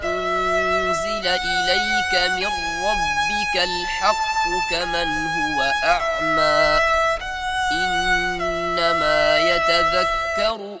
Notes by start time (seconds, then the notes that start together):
0.02 E5
1.22 F#5
2.41 G#5
3.59 A5
4.81 G#5
5.99 E5
7.20 F#5
8.39 E5